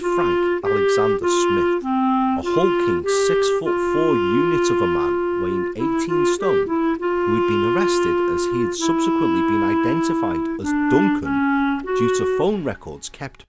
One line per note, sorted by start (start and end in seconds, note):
0.00 0.61 F4
0.62 1.20 G4
1.20 1.81 F4
1.81 2.42 C4
2.42 3.02 F4
3.02 3.63 G4
3.63 5.75 F4
5.76 6.06 E4
6.06 6.37 F4
6.38 6.66 G4
6.66 6.96 E4
6.99 8.78 F4
8.78 10.60 E4
10.60 11.21 D4
11.21 11.81 C#4
11.83 12.44 F#4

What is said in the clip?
Frank Alexander Smith. A hulking six foot four unit of a man weighing 18 stone, who had been arrested as he had subsequently been identified as Duncan due to phone records kept